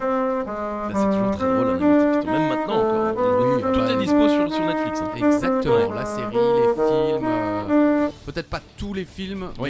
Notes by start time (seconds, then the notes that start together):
0.00 C4
0.46 G#3
0.92 G3
1.38 C4
1.79 D4
2.25 D#4
2.69 A3
3.15 B3
3.60 C4
4.05 D4
4.49 D#4
5.20 D4
5.41 C4
5.65 A#3
5.87 G#3
6.32 A#3
6.75 D#3
7.20 D#4
7.67 D4